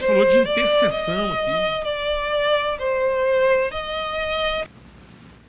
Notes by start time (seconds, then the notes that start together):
0.00 C5
0.45 D5
0.90 D#5
1.84 D5
2.79 C5
3.71 D#5